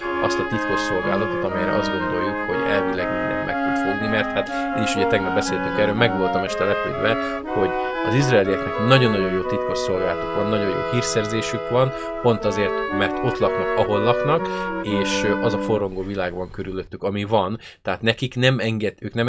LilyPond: <<
  \new Staff \with { instrumentName = "flute" } { \time 4/4 \tempo 4 = 121 cis''4 c''4 cis''4 dis''4 | c''4 cis''4 dis''4 f''4 | dis''4 f''4. fis''8 gis''4 | fis''8 f''8 dis''4 e''4 fis''4 |
gis''8 fis''8 e''2 dis''4 | e''1~ | e''2 fis''4 e''4 | d''4 cis''4 b'2 | }
  \new Staff \with { instrumentName = "oboe" } { \time 4/4 gis'2. ais'4~ | ais'8 gis'4 g'8 gis'2~ | gis'2 ais'4 b'4 | ais'4 c''4 cis''4 b'4~ |
b'4 cis''2 b'4~ | b'1~ | b'4 cis''4. b'8 cis''4 | b'4 ais'4 b'2 | }
  \new Staff \with { instrumentName = "clarinet" } { \time 4/4 f'4 dis'4 f'4 dis'4~ | dis'4 cis'4 dis'4 cis'4 | c'4 cis'2.~ | cis'4 gis'2 fis'4 |
e'8 fis'8 gis'4 fis'2 | gis'1~ | gis'4 a'8 g'8 fis'2~ | fis'4. e'8 d'2 | }
  \new Staff \with { instrumentName = "bassoon" } { \time 4/4 cis4 gis4 g8 f8 g4 | gis4 ais4 c'4 cis'4 | gis4 cis'8 c'8 ais8 gis8 fis8 f8 | fis4 gis4 cis'4 dis'4 |
e'8 dis'8 cis'8 b8 a8 fis8 b4 | e1 | e'4 a4 d'4 ais4 | b4 fis4 g2 | }
>>